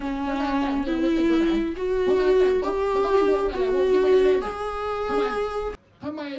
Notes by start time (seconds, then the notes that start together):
0.00 C#4
0.87 E4
1.76 F#4
2.63 G4
3.54 F#4
4.41 G#4